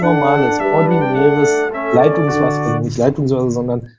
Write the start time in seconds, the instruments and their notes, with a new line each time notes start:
0.00 trombone D4, tuba D4, horn A4, trumpet F#5
0.58 tuba G3, horn B4, trumpet E5
0.90 trumpet F#5
1.01 trumpet G5
1.14 tuba A3, horn A4, trumpet F#5
1.73 trombone C#4, trumpet E5
1.99 trumpet D5
2.26 tuba D3, trombone F#4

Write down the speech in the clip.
normales, ordinäres Leitungswasser, also nicht Leitungswasser, sondern